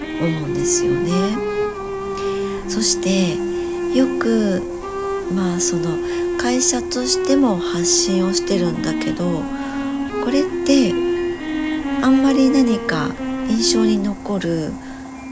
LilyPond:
\new Staff \with { instrumentName = "viola" } { \time 4/4 \tempo 4 = 137 dis'4 f'4. g'8 gis'4 | g'2 f'2~ | f'2. g'4 | f'1 |
fis'4 f'2. | dis'4 cis'2 gis'8 fis'8 | f'2 dis'4 cis'8 c'8 | ais2 c'4 f'4 | }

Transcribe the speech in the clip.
思うんですよね。そしてよくまあその会社としても発信をしてるんだけどこれってあんまり何か印象に残る